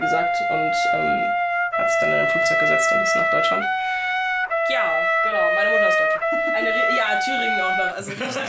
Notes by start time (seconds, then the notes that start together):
0.00 F5
1.71 E5
3.60 F#5
4.50 E5
5.31 D#5
6.20 E5
7.05 F#5